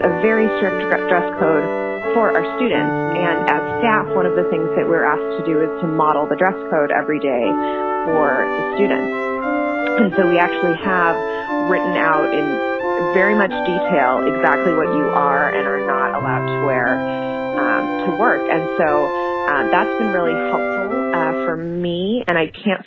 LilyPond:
<<
  \new Staff \with { instrumentName = "trumpet" } { \time 4/4 \tempo 4 = 89 d''2 e''2 | fis''2 e''2~ | e''2. a'4 | d''4 e''4 f''4 g''4 |
a''2 g''4 a''4 | g''8 f''8 e''4 d''2 | c''4 g''2. | a''4 g''4 f''4 e''4 | }
  \new Staff \with { instrumentName = "horn" } { \time 4/4 fis'8 g'8 a'4 b'4 a'4~ | a'1~ | a'2~ a'8. g'16 fis'4 | g'2 d''4 cis''8 b'8 |
a'4 d''4. c''4. | d''4 c''2 b'4 | g'4 c''4. b'8 c''4~ | c''2 d''4 c''4 | }
  \new Staff \with { instrumentName = "trombone" } { \time 4/4 d'2. cis'4 | d'2 cis'2~ | cis'2. d'4~ | d'4. c'4 b8 g'4 |
e'4 f'4 g'4 f'4 | d'4 g'4 a'4 g'8 f'8 | e'2 f'4 g'4 | f'4 g'2. | }
  \new Staff \with { instrumentName = "tuba" } { \time 4/4 b4 fis4 g4 a4 | d8 e8 fis8 d8 a2~ | a2. d'4 | b4 c'4 d'4 e'4 |
cis'4 d'4 e'4 f'4 | b4 c'4 f4 g4 | c4 c'4 d'4 e'4 | f'4 e'4 b4 c'4 | }
>>